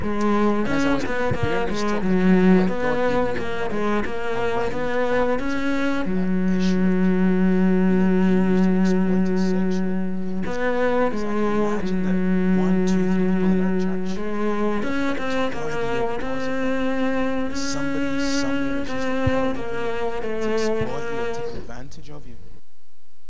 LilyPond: \new Staff \with { instrumentName = "cello" } { \time 4/4 \tempo 4 = 89 gis4 cis'8 b8 ais8 gis8 fis4 | b4 ais8 gis8 ais4 b4 | cis'4 fis2.~ | fis2.~ fis8 b8~ |
b8 gis4 fis2~ fis8~ | fis4 gis4 cis'8 c'8 ais4 | c'2 cis'2 | c'4 ais4 a4 ais4 | }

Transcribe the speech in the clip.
And as I was kind of preparing this talk, I kind of feel like God gave me a word around that particular thing, that issue of people being abused or exploited sexually. Because I can imagine that one, two, three people in our church will have had a torrid year because of that. That somebody somewhere has used the power over you to exploit you or taken advantage of you.